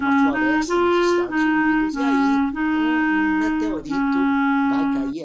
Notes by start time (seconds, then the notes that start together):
0.00 C#4
0.32 D#4
0.67 F4
1.28 D#4
1.92 C#4
2.52 D#4
3.88 C#4